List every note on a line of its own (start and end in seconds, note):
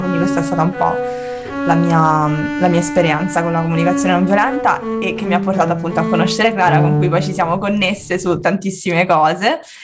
0.00 0.72 C#4
0.72 1.46 B3
1.49 2.23 C#4
2.24 3.70 D4
3.70 4.44 C#4
4.44 4.80 B3
4.80 5.17 A3
5.19 5.55 G3
5.55 5.90 E3
5.90 6.64 A3
6.65 7.39 D3